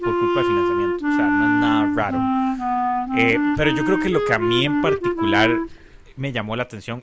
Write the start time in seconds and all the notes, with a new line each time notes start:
0.00 F4
0.99 D4
2.08 C4
2.56 B3
3.06 C4
3.31 D4
3.59 D#4
4.09 G#4
4.38 F4
4.63 D4
4.84 G4
5.00 F4
5.14 E4